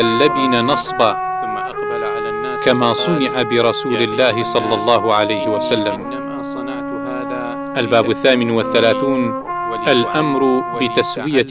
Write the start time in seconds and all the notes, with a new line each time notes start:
0.00 F4
0.86 F#4
1.73 G#4
4.29 F4
5.13 D#4
6.01 C#4
8.58 C4
9.46 F4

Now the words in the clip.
اللبن نصبا. ثم أقبل على الناس كما صنع برسول الله صلى الله عليه وسلم. الباب الثامن والثلاثون. الأمر بتسوية